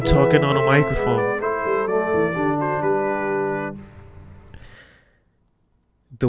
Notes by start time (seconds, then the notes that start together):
0.00 E3 B3 G#4 E5
0.46 A3 C4 A4
0.92 G#3 B3 B4
1.17 D5
1.40 A3 E4 A4 C5
1.65 G3
1.86 F#3 A3 D5
2.13 E3
2.32 D3 D4 G4
2.58 F#4 C5
2.80 G3 G4 B4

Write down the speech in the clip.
talking on a microphone, the